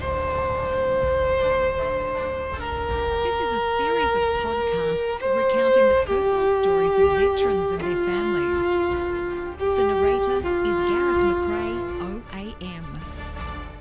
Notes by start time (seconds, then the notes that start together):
0.00 C5
2.59 A#4
5.20 C5
6.06 G4
7.80 F4
9.59 G4
10.43 F4